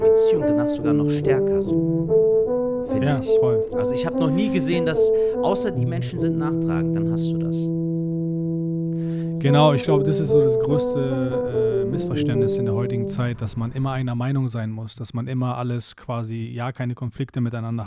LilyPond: \new Staff \with { instrumentName = "tuba" } { \time 4/4 \tempo 4 = 146 a4 d'4 d4 g4 | e4 a4 b4 c'4 | a4 b4 c'4. b8 | a4 b4 b,4 e4~ |
e1~ | e2. b4 | g4 a4 b4 c'8 b8 | a8 g8 f8 d8 g2 | }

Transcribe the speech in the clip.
Beziehung danach sogar noch stärker so. Finde ja, ich. Voll. Also ich habe noch nie gesehen, dass, außer die Menschen sind nachtragend, dann hast du das. Genau, ich glaube, das ist so das größte äh, Missverständnis in der heutigen Zeit, dass man immer einer Meinung sein muss, dass man immer alles quasi, ja, keine Konflikte miteinander